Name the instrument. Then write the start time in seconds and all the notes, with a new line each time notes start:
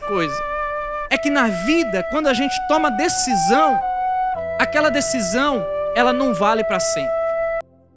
flute
0.00 D5
1.10 E5
2.21 F#5
3.28 G5
3.80 F#5
4.34 E5
5.47 D5
6.54 E5